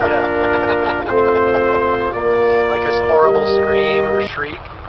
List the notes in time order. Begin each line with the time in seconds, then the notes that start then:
0.00 A#3 D4 F4 A#4
1.07 A3 C4 C5
2.12 A#3 D5
3.21 G3 G4 D#5